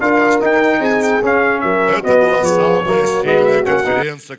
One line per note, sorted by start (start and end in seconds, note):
0.00 0.41 D4
0.00 0.40 F4
0.00 0.79 A#4
0.00 0.41 F5
0.40 1.21 D#4
0.40 0.79 D#4
0.40 0.83 G5
0.79 1.20 C4
0.79 1.60 G#4
0.79 1.02 G#5
1.02 1.22 G5
1.22 1.62 C#4
1.22 2.03 C#4
1.22 1.60 F5
1.60 2.03 F#3
1.60 1.99 A#4
1.60 2.01 E5
1.99 2.84 B3
1.99 2.41 B3
1.99 2.40 F#4
1.99 2.44 D#5
2.41 2.82 F3
2.41 2.82 G#4
2.41 3.25 C#5
2.82 3.24 F#3
2.82 3.24 A#3
2.82 4.03 F#4
3.24 3.64 G#3
3.24 3.64 B3
3.24 3.44 D#5
3.44 3.64 E5
3.64 3.85 A#3
3.64 3.84 C#4
3.64 4.03 F#5
3.85 4.03 B3
3.85 4.03 D#4